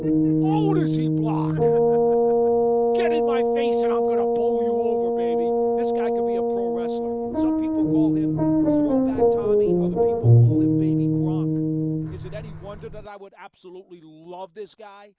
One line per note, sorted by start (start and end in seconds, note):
0.00 1.57 D#3
1.58 7.32 A#3
7.33 7.83 D#4
7.83 8.35 D#3
8.37 8.63 D#4
8.64 8.88 D4
8.88 9.14 C4
9.18 9.43 A#3
9.43 9.65 G#3
9.65 9.91 F3
9.95 10.21 A#3
10.23 10.47 A#2
10.47 12.03 D#3